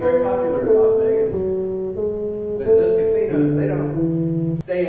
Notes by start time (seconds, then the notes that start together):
0.01 B3
0.65 A3
1.32 F#3
1.95 G#3
2.65 A3
3.30 D3
3.93 E3